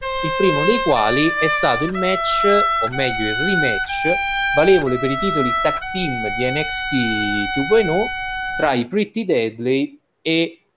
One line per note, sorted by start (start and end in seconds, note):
0.01 0.95 C5
0.95 1.92 D5
1.93 2.90 E5
2.92 3.88 F#5
3.88 4.84 G5
4.85 5.80 E5
5.80 8.71 F#5